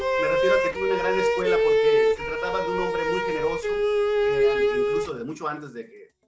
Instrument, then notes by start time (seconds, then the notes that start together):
violin
0.00 C5
0.74 A#4
1.44 A4
2.17 A#4
3.61 G#4